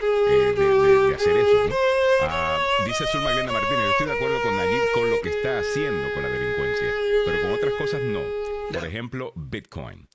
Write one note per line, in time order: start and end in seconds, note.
0.00 0.56 G#4
0.56 1.14 G4
1.18 1.70 G#4
1.70 2.28 C5
2.30 2.88 C#5
2.88 3.46 D#5
3.48 4.06 C#5
4.06 5.22 A#4
5.23 8.72 G#4